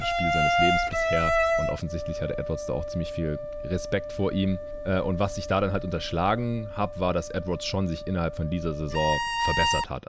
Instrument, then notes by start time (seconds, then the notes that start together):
violin
0.00 F5
0.92 E5
1.79 D5
8.94 A#5